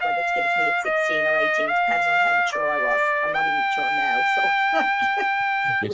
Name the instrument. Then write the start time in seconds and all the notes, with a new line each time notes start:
trumpet
0.00 F5
0.84 D#5
1.67 F5
2.52 D5
3.33 G5